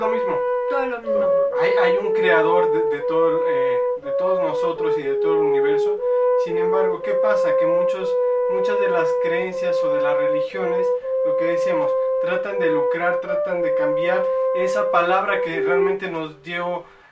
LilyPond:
\new Staff \with { instrumentName = "horn" } { \time 4/4 \tempo 4 = 120 b'2 cis''4 b'4 | a'2 b'2 | cis''4 b'8 a'8 gis'2 | b'4 a'4 c''2 |
b'2. c''4~ | c''4 b'4 c''2~ | c''4 b'4 c''8 d''8 c''4~ | c''2~ c''8 b'8 g'4 | }